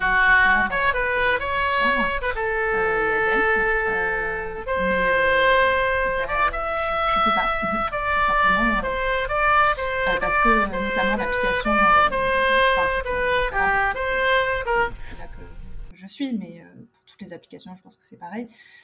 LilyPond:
\new Staff \with { instrumentName = "oboe" } { \time 4/4 \tempo 4 = 129 fis'4. cis''8 b'4 cis''4~ | cis''8. b'16 a'2.~ | a'2 c''2~ | c''4. d''8 e''2~ |
e''4 d''2 c''4 | d''4 c''4 d''4 c''4 | b'4 d''4 c''2 | b'4 g'4 c''4. ais'8 | }